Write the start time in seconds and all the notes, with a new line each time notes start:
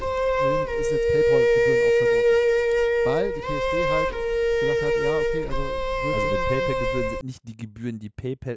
0.00 C5
0.66 A#4
3.42 C5
4.12 A#4
5.51 C5